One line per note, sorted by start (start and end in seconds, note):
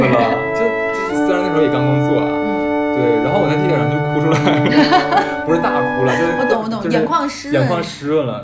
0.00 1.09 C#4
0.00 1.12 E4
0.00 1.09 E5
0.06 5.48 A4
1.09 3.27 D4
1.09 5.45 F#5
1.15 6.55 D4
3.32 4.38 D3
4.38 4.92 D4
4.92 5.47 C#4
5.48 6.55 B3
5.48 6.55 B4
5.48 6.55 G#5